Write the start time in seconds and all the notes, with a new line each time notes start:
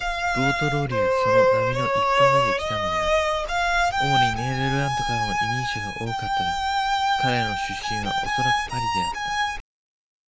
0.00 F5
0.90 C5
1.73 C#5
2.58 D#5
3.48 F5
3.91 G5
4.36 G#5
6.06 G5
7.82 G#5
8.04 G5
8.25 G#5
8.69 A#5
9.14 G#5